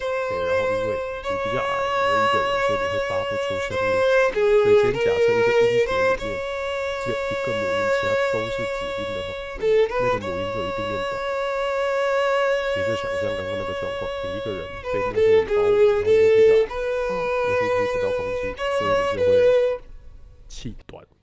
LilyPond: \new Staff \with { instrumentName = "violin" } { \time 4/4 \tempo 4 = 97 c''2 cis''2~ | cis''2 c''4 gis'4 | ais'4. c''8 cis''2~ | cis''2.~ cis''8 a'8 |
b'8 cis''2.~ cis''8~ | cis''1 | b'8 a'8 gis'4 a'4 b'4~ | b'2 cis''4 b'4 | }